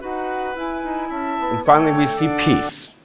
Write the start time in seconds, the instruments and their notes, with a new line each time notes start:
0.00 bassoon D#4, clarinet F#4, oboe B4, flute F#5
0.55 bassoon E4, clarinet E4, flute G#5
0.83 bassoon D#4
1.09 bassoon C#4, oboe E5, flute A5
1.38 bassoon B3
1.63 bassoon A3, clarinet A4, oboe C#5, flute G5
2.16 bassoon D4, oboe D5, flute F#5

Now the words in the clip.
And finally, we see peace.